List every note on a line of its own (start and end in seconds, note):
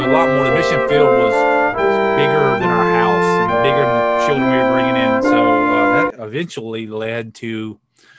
0.00 0.46 C4
0.00 0.89 G4
0.00 1.74 C5
0.00 0.87 E5
0.48 0.86 A#3
0.86 1.73 A3
0.86 1.30 C4
0.86 1.76 F5
1.30 1.73 D4
1.73 2.59 G3
1.73 2.60 E4
1.73 2.61 A#4
1.73 2.60 G5
2.59 3.46 F3
2.59 4.36 F4
2.59 3.49 A4
2.59 3.47 A5
3.48 4.35 A#3
3.48 4.36 D5
3.48 5.22 G5
4.35 5.21 C4
4.35 5.23 E4
4.35 5.67 C5
5.21 6.08 D4
5.21 6.10 F4
5.21 6.10 F5
5.67 6.10 B4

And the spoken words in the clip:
A lot more. The mission field was was bigger than our house and bigger than the children we were bringing in. So uh, that eventually led to